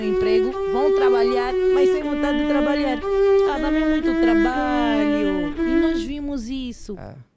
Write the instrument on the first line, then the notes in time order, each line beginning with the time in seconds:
viola
0.00 F#4
0.52 G4
1.49 F#4
2.02 D4
3.01 G4
3.53 D#4
4.02 E4
4.53 D4
5.56 E4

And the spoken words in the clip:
um emprego vão trabalhar, mas sem vontade de trabalhar. Ah, também muito trabalho. E nós vimos isso.